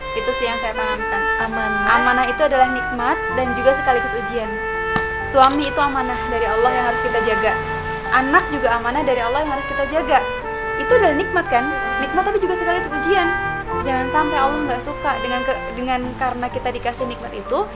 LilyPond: \new Staff \with { instrumentName = "oboe" } { \time 4/4 \tempo 4 = 121 c''4. b'8 a'4 g'4~ | g'4 fis'4 a'4 g'4~ | g'4 a'2 b'4 | a'1~ |
a'2 b'4 cis''4 | b'4 a'2 g'4~ | g'4 a'4 g'4. a'8 | b'2 c''2 | }